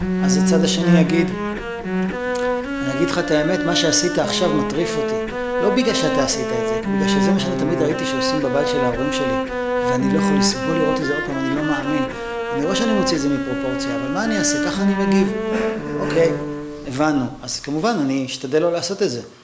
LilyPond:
\new Staff \with { instrumentName = "cello" } { \time 4/4 \tempo 4 = 114 fis4. f8 fis8 gis8 ais8 fis8 | b4 cis'4 d'2 | gis4 a4 b4 c'4 | a4 g4 c4 c'4 |
b4 c'4 b4 g4 | c'4 f'8 e'8 d'8 c'8 ais4 | c'4 cis'2 d'4 | g4 a4 d2 | }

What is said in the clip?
אז הצד השני יגיד, אני אגיד לך את האמת, מה שעשית עכשיו מטריף אותי. לא בגלל שאתה עשית את זה, בגלל שזה מה שאני תמיד ראיתי שעושים בבית של ההורים שלי, ואני לא יכול לסבול לראות את זה עוד פעם, אני לא מאמין. אני רואה שאני מוציא את זה מפרופורציה, אבל מה אני אעשה? ככה אני מגיב. אוקיי, הבנו. אז כמובן, אני אשתדל לא לעשות את זה.